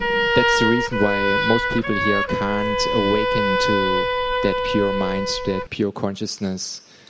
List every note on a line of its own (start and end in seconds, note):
0.00 0.89 A#4
0.91 1.81 B4
1.83 2.27 C#5
2.27 5.65 B4